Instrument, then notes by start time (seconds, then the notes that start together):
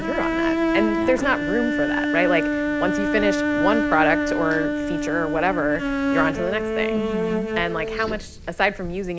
cello
0.00 E4
1.21 D4
5.79 C#4
6.34 A3